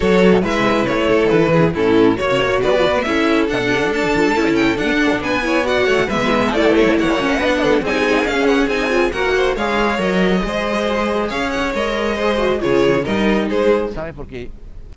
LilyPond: <<
  \new Staff \with { instrumentName = "violin" } { \time 4/4 \tempo 4 = 138 cis''4 e''4 cis''4 b'4 | a'4 cis''4 d''4 e''4 | fis''4 a''4. g''8 fis''4 | gis''4 fis''4 e''4 d''8 cis''8 |
fis''2 gis''4 f''8 fis''8 | gis''4 fis''4 f''4 dis''4~ | dis''2 f''8 fis''8 dis''4~ | dis''4 cis''4 dis''4 c''4 | }
  \new Staff \with { instrumentName = "violin" } { \time 4/4 a'4 b'4. a'4 gis'8 | e'4 cis''4 b'4 a'4~ | a'1 | b'8 cis''8 d''8 cis''8 b'4 a'4 |
cis''4 b'8 a'8 gis'2~ | gis'4 ais'8 c''8 cis''2 | c''2 cis''2 | c''4 gis'4 ais'4 gis'4 | }
  \new Staff \with { instrumentName = "viola" } { \time 4/4 fis'4 e'2. | cis'4 fis'2 e'4 | d'2 e'4 d'4~ | d'8 e'8 fis'4 b4 e'4~ |
e'8 cis'8 d'4 dis'4 cis'4 | dis'8 f'8 fis'4 gis'4 ais'4 | gis'2. ais'4 | gis'8 fis'8 f'4 dis'2 | }
  \new Staff \with { instrumentName = "cello" } { \time 4/4 fis4 gis4 a4 e4 | a,4 ais4 b4 cis'4 | d'2 cis'4 d'4 | b4. a8 gis4 a4 |
ais4 b4 c'4 cis'4 | c'4 ais4 gis4 fis4 | gis2 cis'4 gis4~ | gis4 cis4 g4 gis4 | }
>>